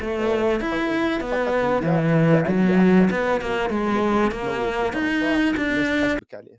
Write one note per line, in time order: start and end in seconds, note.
0.00 0.60 A3
0.60 1.20 E4
1.20 1.82 B3
1.82 2.44 E3
2.47 3.09 F#3
3.10 3.40 B3
3.40 3.69 A#3
3.69 4.31 G#3
4.31 4.93 A#3
4.93 5.54 D#4
5.56 6.18 D4